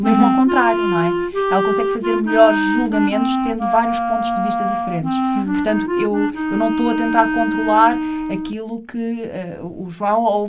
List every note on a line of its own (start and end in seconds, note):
0.02 0.46 C4
0.46 1.32 F4
1.32 1.99 G4
2.01 2.23 F4
2.23 2.89 D#4
2.89 3.09 D4
3.09 3.54 C4
3.58 5.02 A#3
5.02 5.45 C4
5.45 5.65 D4
5.65 5.86 D#4
5.86 6.08 F4
6.09 6.31 D4
6.33 8.53 D#4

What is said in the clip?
O mesmo Uhum. ao contrário, não é? Ela consegue fazer melhores julgamentos tendo vários pontos de vista diferentes. Uhum. Portanto, eu, eu não estou a tentar controlar aquilo que eh, o João ou o